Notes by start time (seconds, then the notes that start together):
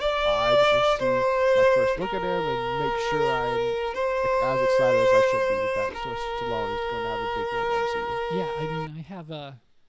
0.00 D5
0.99 C5
2.01 A#4
3.94 C5
5.93 A#4